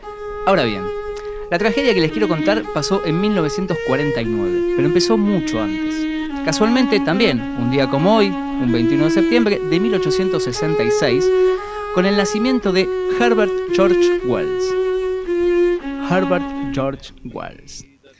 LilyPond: \new Staff \with { instrumentName = "viola" } { \time 4/4 \tempo 4 = 114 gis'2. ais'4 | dis'4 gis'2 ais'4 | f'2 dis'2 | cis'4. c'8 cis'2~ |
cis'8 e'4. fis'2 | gis'4 fis'4 gis'2 | fis'2 f'4 fis'4~ | fis'4 f'4 cis'2 | }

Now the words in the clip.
Ahora bien, la tragedia que les quiero contar pasó en 1949, pero empezó mucho antes. Casualmente también, un día como hoy, un 21 de septiembre de 1866, con el nacimiento de Herbert George Wells. Herbert George Wells.